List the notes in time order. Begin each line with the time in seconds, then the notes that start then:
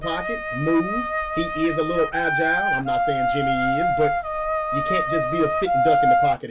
0.01 D#5
2.11 G5
2.84 F5
4.22 D#5
5.64 F5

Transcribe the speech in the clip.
pocket, move. He is a little agile. I'm not saying Jimmy is, but you can't just be a sitting duck in the pocket